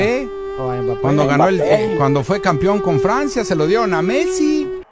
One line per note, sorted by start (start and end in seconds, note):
0.00 1.46 G4
1.46 2.20 A4
2.27 3.32 G4
3.32 4.80 F#4